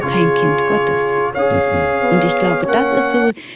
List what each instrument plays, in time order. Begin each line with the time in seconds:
0.00 tuba C#3, trombone F4, horn G#4, trumpet C#5
1.31 tuba C#4, horn C#5, trumpet F5
1.38 trombone G#4
2.00 tuba B3
2.64 tuba A#3, trombone C#4, trumpet F#5